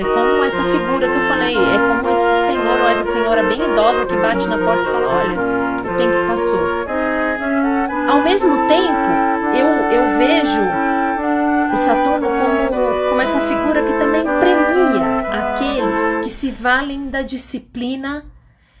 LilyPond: <<
  \new Staff \with { instrumentName = "flute" } { \time 4/4 \tempo 4 = 118 dis''4 c''2 ais'4 | f''4 dis''4 cis''8 c''8 cis''8 dis''8 | c''8 ais'4 c''4 ais'4 c''8~ | c''8 cis''4 dis''4 e''8 fis''8 gis''8~ |
gis''8 a''4 g''4 fis''4.~ | fis''8 g''4. fis''4 g''4 | fis''8 e''8 d''4 e''4 c''4 | d''4 e''4.~ e''16 d''16 c''4 | }
  \new Staff \with { instrumentName = "oboe" } { \time 4/4 ais'2 a'4 f'4 | ais'4 c''4 ais'8 a'8 ais'8 c''8 | a'8 ais'4. a'8 f'4 a'8~ | a'8 ais'4 gis'4. a'8 b'8~ |
b'8 a'2.~ a'8~ | a'2. b'4 | cis''4 b'2 a'4 | g'4. a'8 b'4 a'4 | }
  \new Staff \with { instrumentName = "clarinet" } { \time 4/4 fis'4 f'4. dis'8 cis'4 | f'2~ f'8 dis'8 f'8 fis'8 | f'16 dis'16 cis'16 dis'8 f'16 fis'8 f'16 dis'16 cis'4 f'8~ | f'4. dis'4 cis'4 d'8~ |
d'8 e'2. d'8~ | d'4 e'4 d'2 | cis'4 fis'4 e'2 | d'4 c'4 b4 e'4 | }
  \new Staff \with { instrumentName = "bassoon" } { \time 4/4 dis4 f4 f,4 ais,4 | ais4 a4 ais4 dis4 | f8 fis8 f8 dis8 f8 ais,4 f8~ | f8 ais4 c'4 cis'4 b8~ |
b8 c'4 cis'4 d'4.~ | d'4 cis'4 d'4 b4 | ais4 b4 gis4 a4 | b4 c'4 gis4 a4 | }
>>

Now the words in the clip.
É como essa figura que eu falei, é como esse senhor ou essa senhora bem idosa que bate na porta e fala: "Olha, o tempo passou". Ao mesmo tempo, eu eu vejo o Saturno como, como essa figura que também premia aqueles que se valem da disciplina